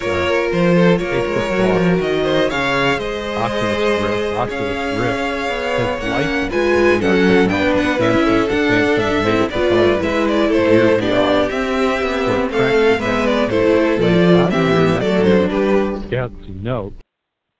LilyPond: <<
  \new Staff \with { instrumentName = "violin" } { \time 4/4 \tempo 4 = 120 cis''4 c''4 cis''2 | dis''4 f''4 dis''2~ | dis''4 f''2. | fis''4 gis''4 fis''4 g''8 fis''8 |
e''4 fis''4 e''4 d''4 | e''8 d''8 c''4 d''4 e''4~ | e''4 f''4 e''8 d''8 c''4 | d''4 e''4 d''8 c''8 b'4 | }
  \new Staff \with { instrumentName = "violin" } { \time 4/4 ais'4. a'8 ais'2~ | ais'8 c''8 cis''4 c''2~ | c''4 cis''2.~ | cis''4 b'4 a'4 b'4~ |
b'8 a'2~ a'8 b'4~ | b'4 a'4 g'2~ | g'4 a'4 b'4 a'4~ | a'4 g'4 a'4 g'4 | }
  \new Staff \with { instrumentName = "viola" } { \time 4/4 f'2. fis'4~ | fis'4 gis'2.~ | gis'1 | cis'4 f'4 cis'4 d'4 |
e'4 d'4. e'8 f'4 | e'2 d'4 c'4~ | c'2 b4 e'4 | f'4 c'8 b8 a8 d'4. | }
  \new Staff \with { instrumentName = "cello" } { \time 4/4 ais4 f4 ais8 gis8 fis8 f8 | dis4 cis4 gis2~ | gis4 cis'2 b4 | ais4 gis4 fis4 b4 |
cis'4 d'4. c'8 b8 a8 | gis4 a4 b4 c'4 | b4 a4 gis4 a4 | f4 e4 fis4 g4 | }
>>